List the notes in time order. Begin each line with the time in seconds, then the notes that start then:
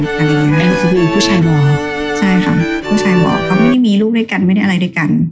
0.00 D4 A4 F#5
0.25 C#4
0.47 B3 B4 G#5
0.94 A3 E4 C#5 A5
1.40 D4 A4 F#5
2.58 E4 G5
2.81 D3 F#4 D5 A5
3.28 E3 G4 G5
3.53 C#5